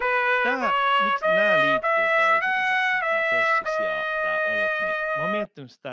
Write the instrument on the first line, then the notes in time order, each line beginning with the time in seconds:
trumpet
0.00 B4
0.60 C#5
1.21 D#5
1.82 E5
2.41 F#5
3.01 E5
3.64 D#5